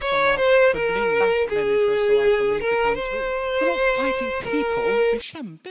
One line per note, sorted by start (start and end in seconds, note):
0.01 0.37 C#5
0.37 0.73 C5
0.73 1.47 A#4
1.49 2.60 G#4
2.60 2.95 A#4
2.95 4.43 C5
4.43 5.17 A#4